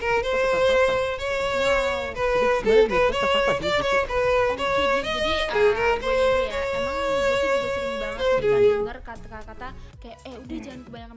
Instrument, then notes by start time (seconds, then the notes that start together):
violin
0.00 A#4
0.22 C5
1.18 C#5
2.15 B4
2.64 A4
2.89 B4
3.12 C#5
3.62 D5
3.82 C#5
4.08 B4
4.58 C#5
5.03 D#5
5.53 G#4
5.75 A#4
6.01 C5
6.50 C#5
8.18 C5
8.41 G#4